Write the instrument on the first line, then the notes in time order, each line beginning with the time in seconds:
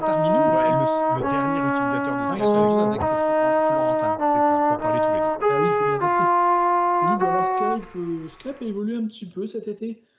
trombone
0.00 D#4
1.22 C#4
2.37 G#3
3.01 D#4
4.18 D4
4.79 D#4
5.41 G#4
6.00 F4
7.19 F#4